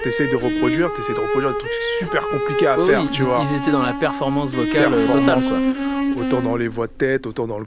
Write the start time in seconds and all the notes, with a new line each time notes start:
0.00 A#4
0.41 D#4
0.83 G#4
1.64 A#4
2.06 G#4
2.87 C#4
4.52 D#4
4.93 C#4
5.32 C4
5.75 C#4
6.17 C4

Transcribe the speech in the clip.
tu essayes de reproduire, tu essaies de reproduire des trucs super compliqués à faire, ils, tu vois. ils étaient dans la performance vocale totale, quoi. Autant dans les voix de tête, autant dans le